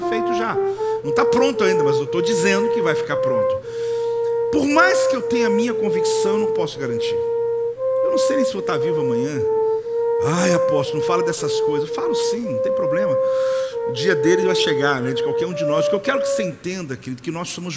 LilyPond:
\new Staff \with { instrumentName = "horn" } { \time 4/4 \tempo 4 = 116 f'4 g'8 a'8 ais'4 a'4 | ais'2 c''4 ais'4~ | ais'4 c''4 ais'4 a'4~ | a'4 ais'2 c''4~ |
c''8 ais'4. a'4 ais'4 | c''4 ais'4 a'4 ais'4 | c''2~ c''8 ais'8 a'4~ | a'4 ais'4 d''4 cis''4 | }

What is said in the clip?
feito já. Não está pronto ainda, mas eu estou dizendo que vai ficar pronto. Por mais que eu tenha a minha convicção, eu não posso garantir. Eu não sei nem se vou estar vivo amanhã. Ai, apóstolo, não fala dessas coisas. Eu falo sim, não tem problema. O dia dele vai chegar, né, de qualquer um de nós. O que eu quero que você entenda, querido, que nós somos